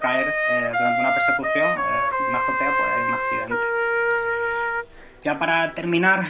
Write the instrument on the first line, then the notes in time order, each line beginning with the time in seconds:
trumpet
0.00 D#5
0.72 F5
1.42 D#5
1.76 C#5
2.11 C5
3.49 A#4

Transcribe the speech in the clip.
caer durante una persecución de una azotea, pues hay un accidente. Ya para terminar,